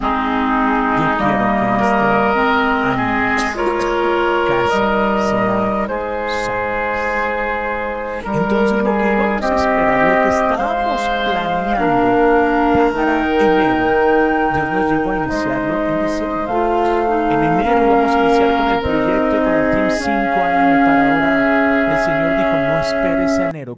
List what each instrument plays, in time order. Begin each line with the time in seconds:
0.00 bassoon G#3, clarinet C4, oboe D#4, flute G#4
1.18 bassoon G3, clarinet A#3, flute D#5
1.79 oboe A#4
2.35 bassoon G#3, clarinet C4
2.97 oboe G#4
3.54 clarinet F4, oboe A#4, flute C#5
4.69 bassoon G3, clarinet D#4, flute D#5
5.87 bassoon G#3, oboe G#4, flute C5
8.23 bassoon G3, oboe A#4, flute A#4
8.84 oboe G#4
9.39 bassoon C4, oboe G4, flute D#5
10.56 bassoon G#3, oboe C5, flute F5
11.77 bassoon A#3, clarinet D4, oboe A#4
12.92 bassoon D#3, clarinet D#4, flute G5
15.28 bassoon G#3, oboe C5, flute D#5
16.46 bassoon A3, clarinet F4, flute F5
17.07 clarinet D#4
17.63 bassoon A#3, clarinet C#4, oboe A#4
18.81 bassoon C4, clarinet D#4, flute D#5
19.44 oboe G#4
19.98 bassoon C#4, clarinet C#4, flute F5
21.16 bassoon C#3, flute E5
22.36 bassoon C#4